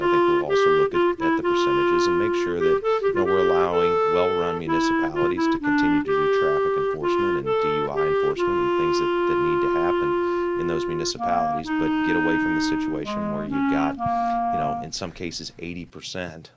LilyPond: \new Staff \with { instrumentName = "clarinet" } { \time 4/4 \tempo 4 = 129 f'4 g'4 f'8 e'8 f'4~ | f'4. g'8 a'8 g'16 f'16 g'4 | a'2 e'4 f'8 e'8 | d'4 g'2 f'4 |
a'4 g'4 f'2~ | f'1 | ais4 dis'2. | gis4 cis'4 ais2 | }